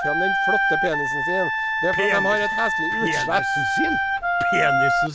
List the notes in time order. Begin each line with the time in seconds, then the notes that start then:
0.00 G5
0.91 A5
3.30 G5
4.21 F5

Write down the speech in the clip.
fram den flotte penisen sin. Det er for at de har et heslig utslett. Penisen sin? Penisen